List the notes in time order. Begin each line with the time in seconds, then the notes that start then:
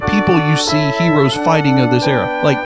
0.00 D4 F#4 A4 D5
0.67 C#4 E4 E5
1.31 D4 F#5
2.00 B3 B4 G5